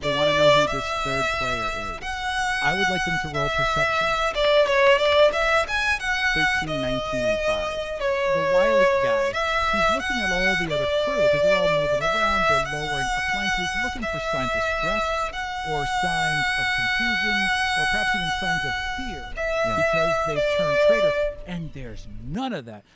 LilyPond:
\new Staff \with { instrumentName = "violin" } { \time 4/4 \tempo 4 = 90 d''4 e''2 fis''4~ | fis''4 e''4. d''8 cis''8 d''8 | e''8 gis''8 fis''4 dis''2 | cis''2 e''4 fis''4 |
d''2 e''4 fis''4~ | fis''4 e''2 fis''4~ | fis''1~ | fis''4 e''4. d''4. | }